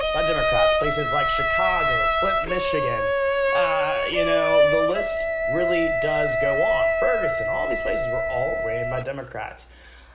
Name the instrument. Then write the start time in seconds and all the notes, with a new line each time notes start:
violin
0.00 D#5
0.81 E5
2.48 C#5
4.14 D5
4.94 E5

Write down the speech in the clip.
by Democrats. Places like Chicago, Flint, Michigan. Uh, you know, the list really does go on. Ferguson, all these places were all ran by Democrats.